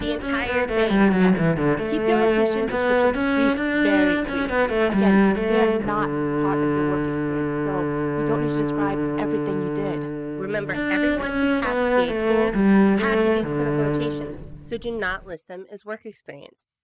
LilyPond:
\new Staff \with { instrumentName = "cello" } { \time 4/4 \tempo 4 = 134 d'8 cis'8 b8 a8 g8 fis8 e8 d8 | a2 b4 cis'4 | d'4. cis'8 b8 a8 g4 | a4 d2.~ |
d1~ | d1 | d'4 cis'4 b4 a4 | g4 a4 d2 | }